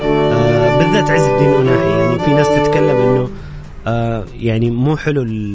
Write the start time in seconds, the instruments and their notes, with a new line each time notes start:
0.00 tuba D3, trombone A3, viola F#4, violin D5
0.55 trombone D4
1.09 tuba G3, viola G4, violin B4
1.37 tuba F#3
1.64 tuba E3, trombone E4, violin C#5
2.16 tuba F#3, trombone D4, viola A4, violin D5
2.45 tuba D3
2.72 tuba G3, violin B4
2.98 viola G4